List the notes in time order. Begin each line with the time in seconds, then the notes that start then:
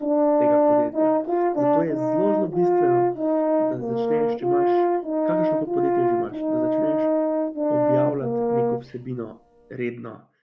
0.00 D4
0.93 D#4
1.27 F4
1.55 D4
1.88 D#4
2.52 F4
3.15 D#4
3.79 A#3
4.40 F4
5.02 D#4
5.66 F4
6.31 D#4
7.54 D4
8.21 A#3